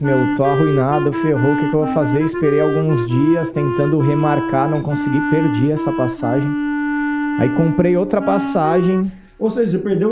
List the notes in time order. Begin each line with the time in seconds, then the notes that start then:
0.00 D4
0.40 G4
0.89 F4
1.10 E4
1.31 D4
1.77 C4
1.98 D4
2.19 E4
2.31 F4
2.42 G4
2.86 F4
3.07 E4
3.52 F4
3.95 E4
4.85 D4
5.71 E4
6.17 D4
8.15 C#4
8.59 F#4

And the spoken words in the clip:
meu, tô arruinado, ferrou, o que, que eu vou fazer? Esperei alguns dias tentando remarcar, não consegui, perdi essa passagem. Aí comprei outra passagem, Ou seja, você perdeu